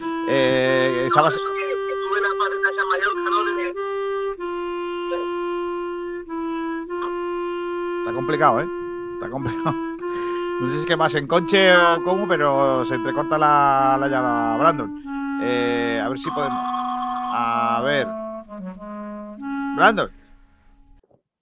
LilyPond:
\new Staff \with { instrumentName = "clarinet" } { \time 4/4 \tempo 4 = 96 e'4 f'4 g'2~ | g'4 f'4 g'4 f'4~ | f'2 e'4 f'4~ | f'2. e'4 |
f'2 e'4 f'4 | e'2 d'2 | cis'2 b2 | a4. gis16 fis16 gis4 cis'4 | }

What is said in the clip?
Eh, estabas, que tuve la Mallorca, ¿no? De, Está complicado, ¿eh? Está complicado. No sé si es que vas en coche o cómo, pero se entrecorta la, la llamada, Brandon. Eh, a ver si podemos. A ver. Brandon.